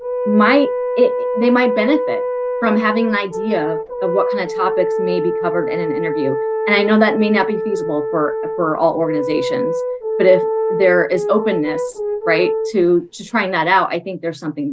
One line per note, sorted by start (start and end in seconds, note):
0.00 3.30 B4
3.30 3.86 A4
3.89 4.44 B4
4.44 8.88 A4
8.90 10.01 B4
10.01 11.11 A4
11.11 11.38 G#4
11.38 11.63 A4
11.63 11.91 B4
11.94 12.20 G#4
12.20 12.76 A4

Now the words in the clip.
might it, they might benefit from having an idea of what kind of topics may be covered in an interview. And I know that may not be feasible for for all organizations, but if there is openness, right, to to trying that out, I think there's something